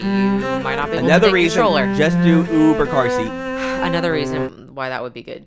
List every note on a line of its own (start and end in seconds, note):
0.01 0.41 G3
0.41 0.61 C4
0.61 0.82 A#3
0.83 1.03 A3
1.03 1.23 F3
1.23 1.43 A#3
1.45 1.65 A3
1.65 2.04 G3
2.04 2.45 F3
2.45 2.85 A3
2.85 3.26 B3
3.26 4.08 C4
4.08 4.49 C3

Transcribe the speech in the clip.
You might not be able Another to take reason, stroller. just do Uber car seat. Another reason why that would be good.